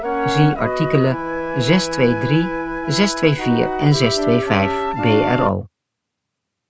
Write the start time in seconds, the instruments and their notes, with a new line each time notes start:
0.00 bassoon A#3, clarinet C#4, oboe C#5, flute F#5
0.54 bassoon B3, clarinet F#4, oboe B4, flute D#5
1.06 bassoon E3, clarinet E4, flute G#5
2.81 bassoon E4
3.36 bassoon D#4, clarinet F#4, flute F#5
3.90 bassoon E4, clarinet G4, flute E5
4.15 bassoon D4
4.41 bassoon C#4, oboe E5, flute A5
4.95 bassoon D4, clarinet F#4, oboe F5